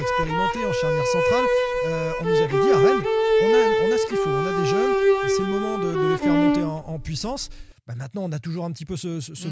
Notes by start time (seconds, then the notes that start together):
0.00 B4
0.28 A#4
0.54 B4
2.22 A4
2.51 G4
3.03 A4
4.10 G4
5.93 F#4
6.20 D4